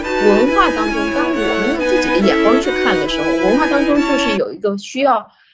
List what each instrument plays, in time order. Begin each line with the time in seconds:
0.00 cello D#4, viola F#4, violin B4 A5
0.46 viola E4, cello E4, violin G#5
0.66 cello D#4
0.89 cello C#4, violin C#5
1.12 cello B3
1.34 cello A3, violin F#5
1.76 cello B3, viola D#4, violin B4 G#5
2.20 cello C#4, viola E4, violin A4 E5
2.62 cello D#4, viola F#4, violin B4 F#5
3.05 cello E4, viola E4, violin G#5
3.51 cello D#4
3.94 cello C#4, violin C#5 A5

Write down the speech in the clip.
文化当中，当我们用自己的眼光去看的时候，文化当中就是有一个需要